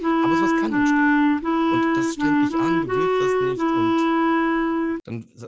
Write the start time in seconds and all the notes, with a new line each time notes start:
0.00 E4
0.69 D4
1.41 E4
2.16 D4
2.49 E4
2.85 F#4
3.56 E4